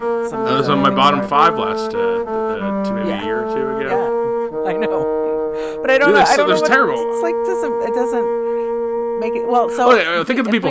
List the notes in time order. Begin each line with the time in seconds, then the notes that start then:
0.00 A#3
0.31 A3
0.65 G3
1.31 A3
1.92 A#3
2.24 A3
2.58 G3
3.19 A3
3.88 A#3
4.50 D#3
6.43 A#3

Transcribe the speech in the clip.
some of those on my bottom are. five last uh, uh two maybe Yeah. a year or two ago. Yeah, I know, but I don't Dude, know. I don't know what, terrible. It's like doesn't it doesn't make it well. So Okay, uh, think of the people.